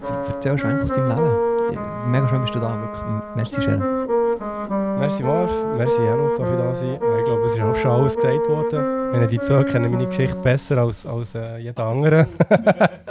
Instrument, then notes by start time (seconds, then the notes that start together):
bassoon
0.00 C#3
0.56 C#4
0.88 C4
1.15 A#3
1.74 G#3
3.51 C#4
3.78 C4
4.07 A#3
4.39 G#3
4.68 G3
5.21 A3
5.84 A#3
6.39 F3
6.99 A#3
7.57 A3
8.14 A#3
8.73 C4
9.35 C#4
9.90 F#3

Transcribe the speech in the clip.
erzähl einen Schwenk aus deinem Leben. Äh, Mega schön bist du da, wirklich. Merci, Scherer. Merci Marv, merci Janu, darf ich da sein. Ich glaube, es ist auch schon alles gesagt worden. Meine, die zwei kennen meine Geschichte besser als, als äh, jeder andere.